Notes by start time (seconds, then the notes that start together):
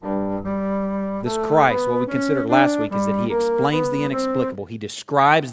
0.02 G2
0.44 G3
1.24 A3
1.67 B3
2.06 C#4
2.48 D4
2.90 G3
3.28 A#3
3.69 B3
4.11 C4